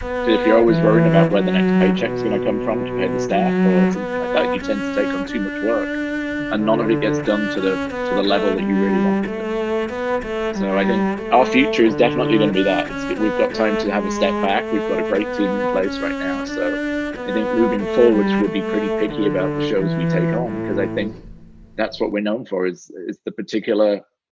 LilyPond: \new Staff \with { instrumentName = "cello" } { \time 4/4 \tempo 4 = 91 b4 e4 fis4 b,4~ | b,4 fis4 b4 cis'4 | d'2 d4 d'8 cis'8 | b8 a8 g4 a4 b8 a8 |
g4 a4 d4 d'8 cis'8 | b8 a8 gis4 a4 b4 | cis'4 d'4 b4 a8 g8 | a4 d4 e4 a,4 | }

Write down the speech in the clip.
Because if you're always worrying about where the next paycheck's going to come from to pay the staff or something like that, you tend to take on too much work, Mhm. and none of it gets done to the to the level that you really want it to. So I think our future is definitely going to be that. It's we've got time to have a step back. We've got a great team in place right now. So I think moving forwards, we'll be pretty picky about the shows we take on because I think that's what we're known for is is the particular,